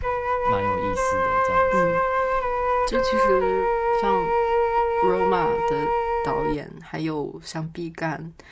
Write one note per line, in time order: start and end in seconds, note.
0.02 0.96 B4
0.96 2.40 C5
2.40 2.89 B4
2.92 3.40 C5
3.40 6.54 A#4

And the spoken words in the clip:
蛮有意思的这样子。嗯，就其实像 Roma 的导演，还有像毕赣，